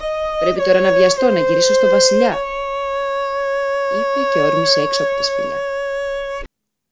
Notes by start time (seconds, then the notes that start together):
0.00 D#5
0.58 C#5
1.16 C5
2.32 C#5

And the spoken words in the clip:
Πρέπει τώρα να βιαστώ, να γυρίσω στο βασιλιά», είπε και όρμησε έξω από τη σπηλιά.